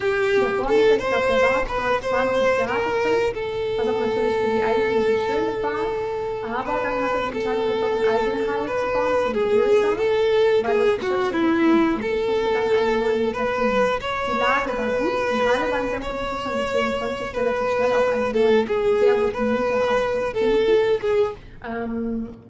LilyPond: \new Staff \with { instrumentName = "violin" } { \time 4/4 \tempo 4 = 90 g'4 a'8 c''4 b'8 c''4 | ais'4 a'2.~ | a'2 b'4 a'4~ | a'4 b'4 gis'4 a'4 |
gis'8 fis'8 e'4 a'2 | b'4 cis''4 b'2 | cis''2 b'4. a'8 | gis'4 b'4. a'4 gis'8 | }